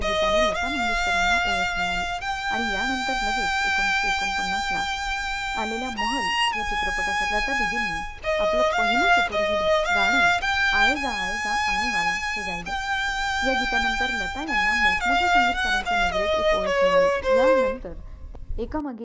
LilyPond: \new Staff \with { instrumentName = "violin" } { \time 4/4 \tempo 4 = 108 dis''4 f''2. | g''1~ | g''2~ g''8. ais''4 gis''16~ | gis''2~ gis''8. dis''4 f''16~ |
f''8. dis''4 f''4 g''4 gis''16~ | gis''2~ gis''8. g''4~ g''16~ | g''2 gis''4 f''4 | fis''8 f''8 dis''4 cis''4 c''4 | }